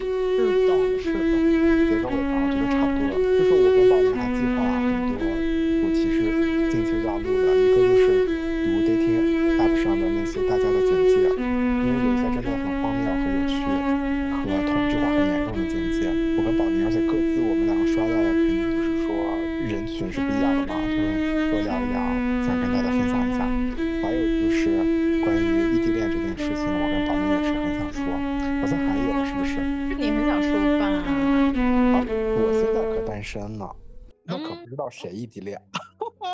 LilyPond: \new Staff \with { instrumentName = "viola" } { \time 4/4 \tempo 4 = 58 fis'4 e'4 cis'4 fis'4 | b4 e'2 fis'4 | e'2 fis'4 b4 | cis'2 d'4 e'4~ |
e'2.~ e'8 cis'8 | dis'4 b2 e'4~ | e'4. d'4. cis'4~ | cis'4 d'4 cis'8 b8 a4 | }